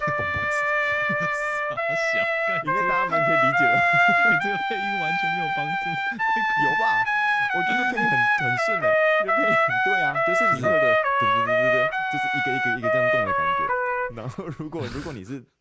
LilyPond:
\new Staff \with { instrumentName = "trumpet" } { \time 4/4 \tempo 4 = 136 d''1 | e''2 c''4 e''4 | f''2 g''2~ | g''2 a''2 |
gis''4 fis''4 gis''4 fis''8 e''8 | dis''4 e''4 fis''4 e''4 | dis''4 cis''4 dis''4 fis''4~ | fis''4 dis''4 cis''4 b'4 | }